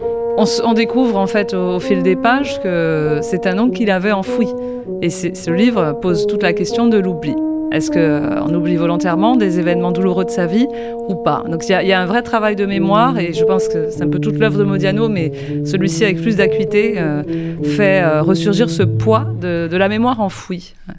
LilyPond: \new Staff \with { instrumentName = "tuba" } { \time 4/4 \tempo 4 = 99 ais2. c'4 | cis'4 ais4 fis4 b4 | fis4 b8 ais8 gis4 ais4 | dis'4 d'2 dis'4 |
ais1~ | ais4 e4 a4 d4~ | d4 cis8 d8 e4 a8 gis8 | fis8 e8 d4 e4 a,4 | }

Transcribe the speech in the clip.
on, découvre en fait au, fil des pages que c'est un nom qu'il avait enfoui. Et ce livre pose toute la question de l'oubli. Est-ce qu'on oublie volontairement des événements douloureux de sa vie ou pas? Donc il y, a- un vrai travail de mémoire et je pense que c'est un peu toute l'œuvre de Modiano, mais celui-ci avec plus d'acuité euh, fait euh, ressurgir ce poids de, de la mémoire enfouie.